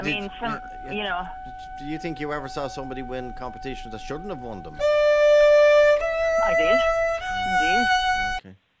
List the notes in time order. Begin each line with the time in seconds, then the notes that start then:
0.00 F#5
4.79 D5
5.99 E5
7.20 F#5